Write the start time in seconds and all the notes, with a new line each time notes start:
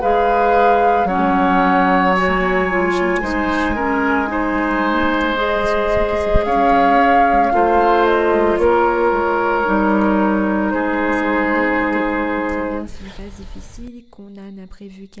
0.00 G#3 G#4 B4 F5
1.04 F#3 C#4 C#5 F#5
2.16 F#4 G#5
2.70 F4
3.21 G#3 D#4 C5
3.75 C#4 A#4
4.27 D#4 C5
5.35 G#4 D#5
6.44 C#4 C#5 F5
7.51 A3 F4 C5
8.04 D#5
8.58 A#3 A#4 C#5
9.11 G#3
9.64 G3 D#4
10.70 G#3 G#4 C5